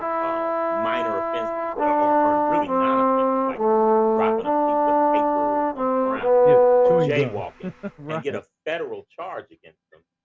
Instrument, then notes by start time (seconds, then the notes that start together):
trombone
0.00 E4
1.78 D4
2.66 C4
3.55 A3
4.43 D4
5.75 C4
6.21 B3